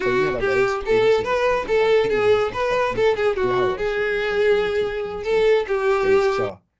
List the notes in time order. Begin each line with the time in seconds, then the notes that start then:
0.00 F#4
0.40 G4
0.85 A4
1.23 B4
1.67 A4
2.09 G#4
2.53 B4
2.95 A4
3.16 G#4
3.36 F#4
3.77 G#4
5.24 A4
5.67 G4